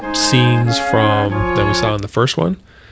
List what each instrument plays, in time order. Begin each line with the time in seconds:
0.00 bassoon G#3, clarinet D#4, oboe C5, flute G#5
0.62 clarinet C#4, bassoon C#4, oboe G#4, flute F5
0.93 clarinet D#4, flute F#5
1.27 bassoon F3, clarinet F4, oboe C#5, flute G#5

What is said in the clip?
scenes from that we saw in the first one.